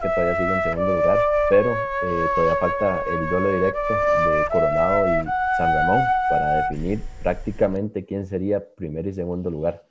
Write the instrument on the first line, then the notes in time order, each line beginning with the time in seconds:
flute
0.00 E5
0.76 D5
1.51 C#5
3.73 D5
4.49 E5
5.25 F#5